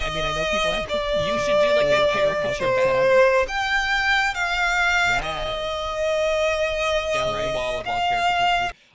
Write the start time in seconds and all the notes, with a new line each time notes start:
0.00 D#5
0.88 D5
2.59 C5
3.48 G5
4.34 F5
5.23 D#5
7.85 F5